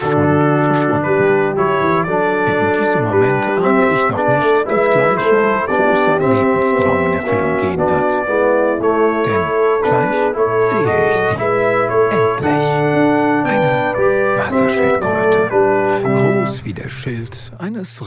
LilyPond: <<
  \new Staff \with { instrumentName = "trumpet" } { \time 4/4 \tempo 4 = 116 a'2 b'4 cis''4 | d''2 b'4 e''4 | d''4 e''4 c''4 d''4 | e''2. d''4~ |
d''4 cis''2 b'4 | cis''4 dis''4 e''4 cis''4 | fis''2 g''4 d''4 | e''4 d''4 b'4 e''4 | }
  \new Staff \with { instrumentName = "horn" } { \time 4/4 fis'2 g'2 | a'2 g'2 | gis'8 a'8 b'4 a'4 g'4~ | g'2 fis'2 |
e'2 a'4. gis'8 | a'2 b'4 a'4~ | a'2 b'2 | g'4 a'4 g'2 | }
  \new Staff \with { instrumentName = "trombone" } { \time 4/4 d'2. e'4 | d'2. c'4 | d'4 e'2 d'4 | c'2 cis'4 d'4 |
b4 a4 e'4 d'4 | e'4 fis'4 e'2 | d'2. g'4 | c'8 b8 a4 d'4 g4 | }
  \new Staff \with { instrumentName = "tuba" } { \time 4/4 d2 g4 fis8 e8 | fis2 g4 c'4 | b8 a8 gis4 a4 b4 | c'4 b4 ais4 b4 |
gis4 a2 b4 | a4 gis8 fis8 gis4 a4 | d4 d'4 b4 g4 | c'4 fis4 g4 c4 | }
>>